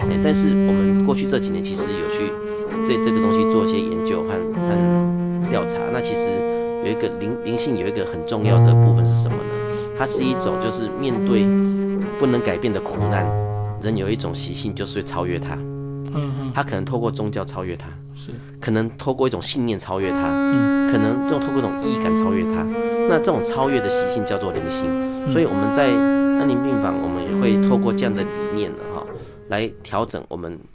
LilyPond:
\new Staff \with { instrumentName = "double bass" } { \time 4/4 \tempo 4 = 66 g2 gis4 a4~ | a4 f4 ais2~ | ais4~ ais16 ais,4 gis4 fis8.~ | fis16 g4 gis4 gis,4 cis8.~ |
cis1~ | cis2 cis'2 | a4 ais4 b4 c'4 | cis'2 g4 gis4 | }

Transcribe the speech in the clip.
哎，但是我们过去这几年其实有去对这个东西做一些研究和和调查。那其实有一个灵灵性有一个很重要的部分是什么呢？它是一种就是面对不能改变的苦难，人有一种习性就是会超越它。嗯嗯，他可能透过宗教超越他，是，可能透过一种信念超越他，嗯，可能用透过一种意义感超越他。那这种超越的习性叫做灵性，所以我们在安宁病房，我们也会透过这样的理念呢，哈，来调整我们